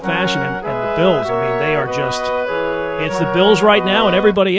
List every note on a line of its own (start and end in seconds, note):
0.00 0.64 F#3
0.00 0.62 C#4
0.00 0.63 A#4
0.00 0.63 F#5
0.62 1.25 G#3
0.62 1.23 G#4
0.62 1.25 B4
0.62 1.85 E5
1.23 1.86 A#3
1.23 2.47 F#4
1.23 1.86 C#5
1.85 2.48 B3
1.85 3.08 B4
1.85 2.45 D#5
2.45 3.08 E3
2.45 3.09 G#4
2.45 3.69 C#5
3.08 3.70 F#3
3.08 4.35 F#4
3.08 3.70 A#4
3.70 4.34 B2
3.70 4.33 B4
3.70 4.32 D#5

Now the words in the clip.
fashion, and and the Bills, I mean, they are just. It's the Bills right now and everybody